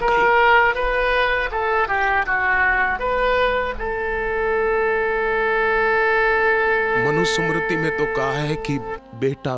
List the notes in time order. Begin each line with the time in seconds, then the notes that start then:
0.00 A#4
0.74 B4
1.51 A4
1.88 G4
2.25 F#4
2.99 B4
3.78 A4